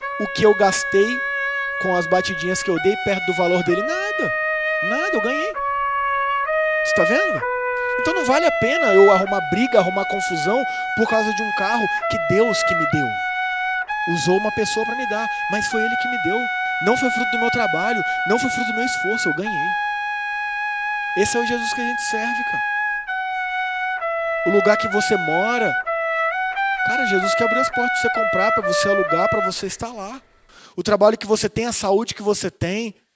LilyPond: \new Staff \with { instrumentName = "trumpet" } { \time 4/4 \tempo 4 = 65 cis''2. fis''4 | dis''2 cis''4 dis''4 | b'4 e''4 fis''2 | gis''4 e''4 fis''4 gis''4~ |
gis''4 fis''2.~ | fis''4 gis''2.~ | gis''4 fis''4 e''4 fis''4 | e''8 fis''16 g''16 fis''8 e''8 fis''8 e''8 d''8 e''8 | }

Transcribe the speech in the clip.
o que eu gastei com as batidinhas que eu dei perto do valor dele? Nada. Nada, eu ganhei. Você está vendo? Véio? Então não vale a pena eu arrumar briga, arrumar confusão por causa de um carro que Deus que me deu. Usou uma pessoa para me dar, mas foi Ele que me deu. Não foi fruto do meu trabalho, não foi fruto do meu esforço, eu ganhei. Esse é o Jesus que a gente serve, cara. O lugar que você mora, cara, Jesus quer abrir as portas para você comprar, para você alugar, para você estar lá o trabalho que você tem, a saúde que você tem,